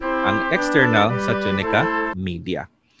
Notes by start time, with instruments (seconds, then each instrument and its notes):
0.00 bassoon C4, clarinet E4, oboe G4, flute C5
0.53 bassoon B3, clarinet D4, flute D5
0.79 oboe A4
1.07 bassoon G3, clarinet G4, oboe B4
1.59 bassoon A3, clarinet E4, oboe A4, flute C5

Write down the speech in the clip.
ang external sa tunica media.